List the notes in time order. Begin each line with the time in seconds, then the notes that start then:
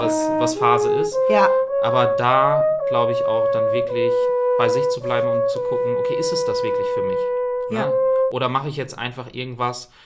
0.00 D#4
0.55 G#4
1.12 C5
1.67 C#5
2.25 D#5
2.79 C#5
3.88 B4
5.00 C#5
5.54 B4
7.77 C5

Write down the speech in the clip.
was, was Phase ist. Ja. Aber da glaube ich auch dann wirklich bei sich zu bleiben und zu gucken, okay, ist es das wirklich für mich? Ne? Ja. Oder mache ich jetzt einfach irgendwas,